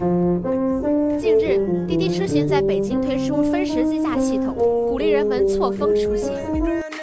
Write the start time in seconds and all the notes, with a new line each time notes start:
0.00 F3
0.44 C4
0.82 D4
1.22 A3
1.46 G3
1.66 F3
1.88 E3
2.04 F3
2.28 D3
2.47 G3
2.90 C4
3.31 D4
3.68 D#4
4.13 C4
4.56 A#3
4.98 G#3
5.36 G3
5.79 G#3
6.22 C#4
6.43 D#4
6.60 E4